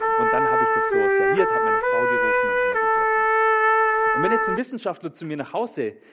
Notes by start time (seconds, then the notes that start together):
0.00 A4
0.91 G4
1.38 A4
1.82 B4
2.74 A4